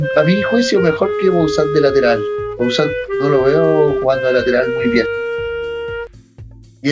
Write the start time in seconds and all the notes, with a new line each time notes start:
0.00 C5
0.74 A#4
1.00 G#4
2.57 B4
3.07 G4
4.08 C5
4.59 A#4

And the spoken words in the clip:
a mi juicio, mejor que Bouzat de lateral. Bouzat no lo veo jugando de lateral muy bien. Y